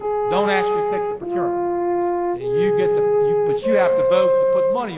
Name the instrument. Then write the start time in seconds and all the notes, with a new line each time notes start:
horn
0.00 G#4
1.21 F4
2.40 G#4
3.62 C5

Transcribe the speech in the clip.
don't actually pick the procurement. Uh, You get the, you, but you have to vote to put money